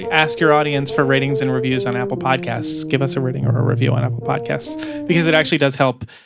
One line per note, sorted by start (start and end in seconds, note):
0.02 0.39 A#3
0.39 0.82 A3
0.88 1.26 A#3
1.26 1.69 A3
1.71 2.13 G3
2.15 2.54 F3
2.54 2.96 D#3
2.96 3.39 F3
3.40 4.21 A#2
4.21 4.63 A#3
4.66 4.86 D#4
4.86 5.08 D4
5.08 5.50 C4